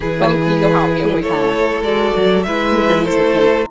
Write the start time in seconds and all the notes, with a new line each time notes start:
0.00 E3 E4 G#4 B4
1.21 A3 A4 C#5
1.81 G#3 F#4 D5
2.15 F#3
2.43 G#3 E4 B4 E5
3.03 A3 A4 C5